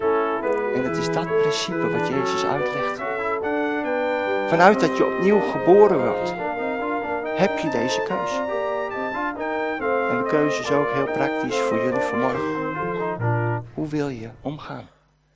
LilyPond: <<
  \new Staff \with { instrumentName = "trumpet" } { \time 4/4 \tempo 4 = 141 a'4 b'2 cis''4 | b'4 a'4 d''4 e''4 | fis''4 g''2 dis''4~ | dis''2 f''2~ |
f''4 g''4 a''4 ais''4~ | ais''4 a''4 g''4 f''4 | dis''4 d''4 g''4 f''8 dis''8 | d''4 c''2 ais'4 | }
  \new Staff \with { instrumentName = "horn" } { \time 4/4 e'4. fis'8 gis'4 a'4 | gis'4 fis'4. b'8 a'4~ | a'4 b'2 g'4~ | g'4 c''2 ais'4~ |
ais'2 c''4 d''4~ | d''4 dis''8 f''8 ais'4 c''4~ | c''4 ais'2 c''4~ | c''8 ais'4. a'4 f'4 | }
  \new Staff \with { instrumentName = "trombone" } { \time 4/4 cis'4 b4 e'2~ | e'8 d'8 cis'4 b8 g'8 fis'8 e'8 | d'2. c'4~ | c'8 d'8 dis'2 d'8 dis'8 |
f'8 d'8 dis'2 f'4 | g'4. f'8 dis'4 c'4~ | c'4 f'4 dis'4 c'4 | d'8 f'8 g'8 c'8 f'8 dis'8 d'4 | }
  \new Staff \with { instrumentName = "tuba" } { \time 4/4 a4 gis4 e4 a4 | e4 fis4 b4 cis'4 | d'4 b4 g4 c'4~ | c'8 ais8 gis8 g8 gis8 f8 ais8 c'8 |
d'8 ais8 dis'8 d'8 c'8 a8 ais8 c'8 | ais4 c'8 d'8 dis'4 a4~ | a4 ais4 dis'4 a4 | ais4 dis4 f4 ais,4 | }
>>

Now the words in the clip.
En het is dat principe wat Jezus uitlegt. Vanuit dat je opnieuw geboren wordt, heb je deze keus. En de keuze is ook heel praktisch voor jullie vanmorgen. Hoe wil je omgaan